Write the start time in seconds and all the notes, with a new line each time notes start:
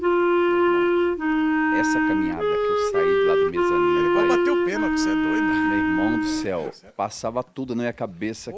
0.00 F4
1.17 D#4
2.36 G#4
2.91 G4
3.53 F4
4.71 D#4